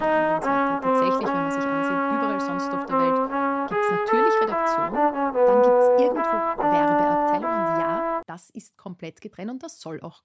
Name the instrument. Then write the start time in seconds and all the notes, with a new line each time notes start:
trombone
0.00 D#4
0.42 C#4
0.82 C4
1.25 C#4
2.88 C4
3.29 C#4
3.70 G#4
4.07 A4
4.50 E4
4.94 D4
5.13 C#4
5.33 B3
6.16 E4
6.61 D4
7.41 E4